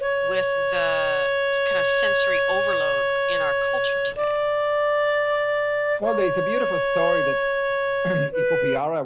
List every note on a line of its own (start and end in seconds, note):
0.00 4.15 C#5
4.16 6.00 D5
6.02 8.32 C#5
8.32 8.78 B4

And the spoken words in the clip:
with the kind of sensory overload in our culture today. Well, there's a beautiful story that Ipupiara